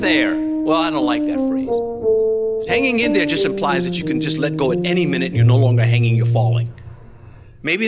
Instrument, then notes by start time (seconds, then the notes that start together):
tuba
0.00 D#4
0.99 D4
1.32 C4
1.67 A#3
2.01 A3
2.68 A#3
3.02 D4
3.35 G3
3.68 F3
4.00 D#3
4.66 F3
5.34 A#2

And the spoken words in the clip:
there? Well, I don't like that phrase. Hanging in there just implies that you can just let go at any minute and you're no longer hanging, you're falling. Maybe